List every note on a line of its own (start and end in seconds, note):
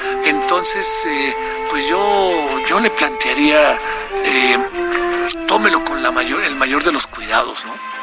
0.00 0.55 G4
0.55 4.08 A4
4.09 4.68 G4
4.71 5.30 F4
5.32 6.49 E4